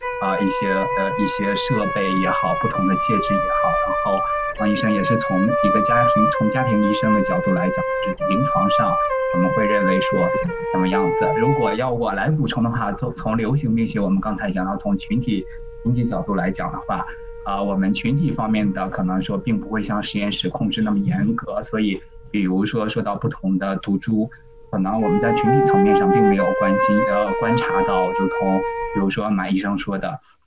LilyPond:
\new Staff \with { instrumentName = "flute" } { \time 4/4 \tempo 4 = 66 b'2 cis''4 d''4~ | d''4 cis''4 d''4 c''4~ | c''4 d''4 c''4. ais'8 | a'4 ais'2.~ |
ais'1~ | ais'1~ | ais'2.~ ais'8 gis'8 | g'4 c''4 ais'2 | }